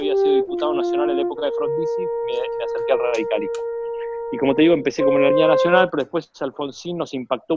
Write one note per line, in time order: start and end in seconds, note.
0.00 0.45 G4
0.48 1.35 F4
1.35 4.97 A#4
4.97 5.88 C5